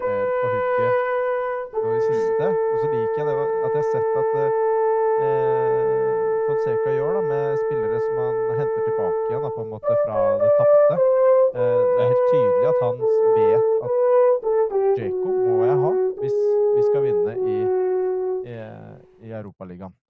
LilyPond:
\new Staff \with { instrumentName = "horn" } { \time 4/4 \tempo 4 = 104 b'2. a'4~ | a'1~ | a'1~ | a'1~ |
a'4 d''8 cis''8 d''4 c''4 | b'2~ b'8 a'4. | b'4 a'8 g'8 fis'2 | gis'2 fis'2 | }